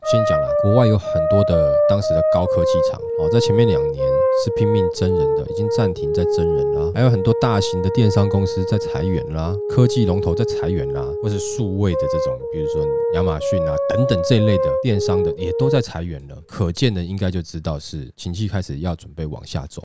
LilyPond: \new Staff \with { instrumentName = "horn" } { \time 4/4 \tempo 4 = 121 dis''4 d''4 dis''4 d''4 | dis''4 c''4 ais'2 | c''4 ais'4 a'4 ais'4 | gis'2 ais'2~ |
ais'2. gis'4~ | gis'1 | c''4 ais'2 cis''4~ | cis''4 c''4 gis'4 ais'4 | }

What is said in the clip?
先讲啦，国外有很多的当时的高科技厂哦，在前面两年是拼命增人的，已经暂停在增人啦。还有很多大型的电商公司在裁员啦，科技龙头在裁员啦，或是数位的这种，比如说。亚马逊啊，等等这一类的电商的也都在裁员了，可见的应该就知道是景气开始要准备往下走。